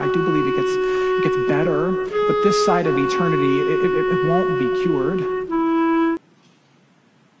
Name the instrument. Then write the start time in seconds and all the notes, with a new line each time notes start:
clarinet
0.00 F#4
2.10 G#4
2.82 F#4
5.47 E4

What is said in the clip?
I do believe it gets, it gets better, but this side of eternity, it, it, it won't be cured.